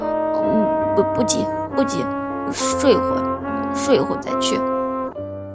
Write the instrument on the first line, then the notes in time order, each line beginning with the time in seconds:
trombone
0.00 D#4
1.70 C#4
2.59 C4
3.41 C#4
4.25 C4